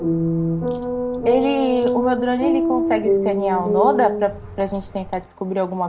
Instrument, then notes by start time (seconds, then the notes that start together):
tuba
0.00 E3
0.61 B3
1.23 A#3
1.82 B3
2.40 E4
3.04 G3
3.63 G#3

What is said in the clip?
Ele, o meu drone ele consegue escanear o Noda para a gente tentar descobrir alguma